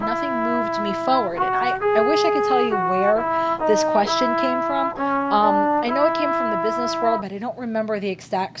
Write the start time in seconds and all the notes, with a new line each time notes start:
0.00 E4
1.37 F#4
1.80 G#4
2.70 F#4
3.16 E4
3.59 D#4
4.05 E4
4.96 C#4
5.41 D4
5.87 E4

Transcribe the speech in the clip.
Nothing moved me forward. And I, I wish I could tell you where this question came from. Um, I know it came from the business world, but I don't remember the exact